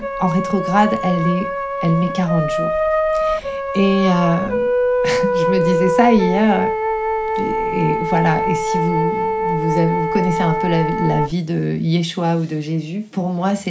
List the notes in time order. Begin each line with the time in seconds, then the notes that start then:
0.00 C#5
2.26 D#5
3.42 C#5
4.49 B4
6.19 A4